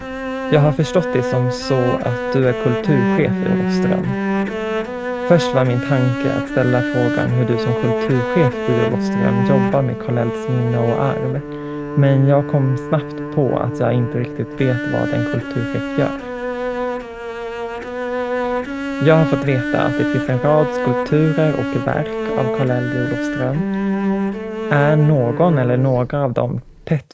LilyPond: \new Staff \with { instrumentName = "cello" } { \time 4/4 \tempo 4 = 74 c'4 b4 c'8 b8 a8 g8 | fis4 g8 a8 b4 cis'4 | d'4 a4 b8 a8 g4 | a2 d2~ |
d2 d'4 cis'4 | b4 ais4 b4 cis'4 | d'4 b4 cis'4 a4 | d'4 g4 a4 d4 | }